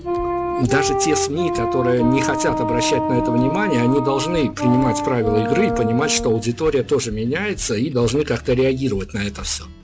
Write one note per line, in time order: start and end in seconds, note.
0.00 0.64 F4
0.64 1.29 G4
1.32 1.94 F4
1.94 4.52 D#4
4.54 5.16 D4
5.16 6.45 A#3